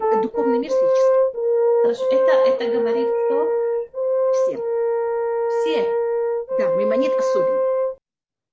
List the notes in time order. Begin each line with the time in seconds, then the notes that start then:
0.00 A4
0.33 A#4
0.67 C5
1.34 A#4
1.96 C5
2.57 A#4
3.93 C5
4.54 A#4
6.48 C5